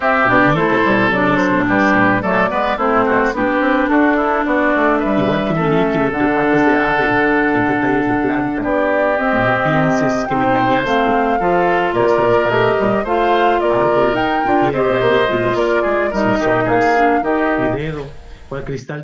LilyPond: <<
  \new Staff \with { instrumentName = "flute" } { \time 4/4 \tempo 4 = 108 e''8 d''8 c''4 d''8 c''8 b'4 | d''4 c''4 b'4 a'4 | d''4 e''2 fis''4~ | fis''2.~ fis''8 d''8~ |
d''8 dis''2 g''4 f''8~ | f''4. d''4 dis''4 f''8~ | f''8 d''4 g''4 dis''4. | d''4 dis''4 f''4 dis''4 | }
  \new Staff \with { instrumentName = "oboe" } { \time 4/4 g'4 a'2 g'4 | a'8 b'8 e'8 fis'8 g'4 fis'8 e'8 | fis'4 b'4 a'2~ | a'2.~ a'8 g'8~ |
g'2~ g'8 c''4.~ | c''8 a'4 ais'2 c''8~ | c''8 ais'2 c''4. | ais'8 gis'8 ais'8 g'8 gis'4 g'4 | }
  \new Staff \with { instrumentName = "clarinet" } { \time 4/4 c'8 d'8 e'4 d'2 | a8 b8 c'4 d'2~ | d'2 cis'4 d'4~ | d'1~ |
d'8 c'2 dis'4 c'8~ | c'8 f'2 g'4 f'8~ | f'4. dis'8 f'8 g'4 f'8~ | f'4 dis'4. d'8 dis'4 | }
  \new Staff \with { instrumentName = "bassoon" } { \time 4/4 c'8 b8 a8 g8 fis4 g4 | fis8 gis8 a4 b8 c'8 d'4 | b8 a8 g4 a4 d4~ | d2.~ d8 b8~ |
b8 c'4 c4 c'4 a8~ | a8 f4 ais4 a8 g8 a8~ | a8 ais4 dis'8 d'8 c'8 ais8 gis8 | ais8 gis8 g8 dis8 ais4 dis4 | }
>>